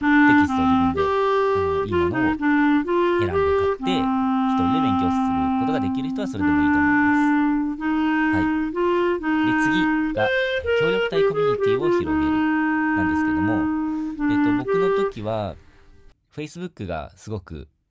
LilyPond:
\new Staff \with { instrumentName = "clarinet" } { \time 4/4 \tempo 4 = 127 d'4 c'4 g'2 | f'8 dis'8 d'4 f'4 g'4 | c'1~ | c'4. d'2~ d'8~ |
d'8 dis'2 f'4 dis'8~ | dis'4. c''4 ais'4 g'8 | gis'8 g'8 f'8 dis'2~ dis'8~ | dis'2 d'4 g'4 | }